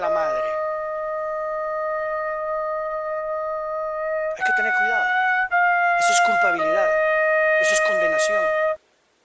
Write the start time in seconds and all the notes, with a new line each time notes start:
0.00 D#5
4.39 F#5
5.50 F5
6.58 D#5